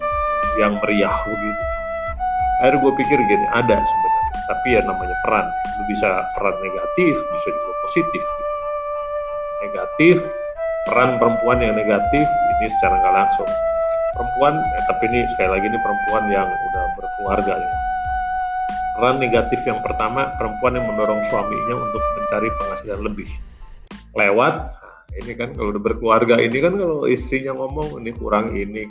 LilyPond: \new Staff \with { instrumentName = "flute" } { \time 4/4 \tempo 4 = 84 d''4 e''2 fis''4 | gis''4 a''4 fis''2~ | fis''4 d''2.~ | d''2~ d''8. e''4~ e''16~ |
e''8. f''4 g''4 e''4 fis''16~ | fis''4.~ fis''16 g''2 fis''16~ | fis''1~ | fis''4 e''4 d''2 | }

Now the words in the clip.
yang meriah begitu. Akhirnya gue pikir gini, ada sebenarnya. Tapi ya namanya peran. Lu bisa peran negatif, bisa juga positif gitu negatif, peran perempuan yang negatif ini secara nggak langsung. Perempuan, eh, tapi ini sekali lagi ini perempuan yang udah berkeluarga ya. Peran negatif yang pertama, perempuan yang mendorong suaminya untuk mencari penghasilan lebih. Lewat, nah, ini kan kalau udah berkeluarga ini kan kalau istrinya ngomong ini kurang ini,